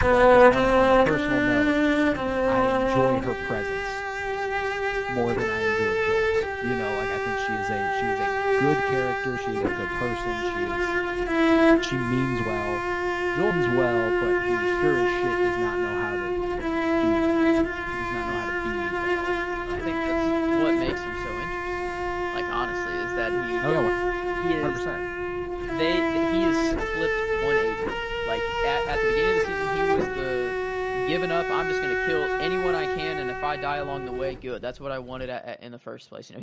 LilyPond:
\new Staff \with { instrumentName = "cello" } { \time 4/4 \tempo 4 = 56 b8 c'8 d'4 c'4 g'4~ | g'4 a'4 g'2~ | g'4 f'4. e'8 f'4~ | f'2.~ f'8 e'8~ |
e'8 f'2 e'4 f'8~ | f'1 | e'4 a'4 ais'4 a'8 g'8 | fis'1 | }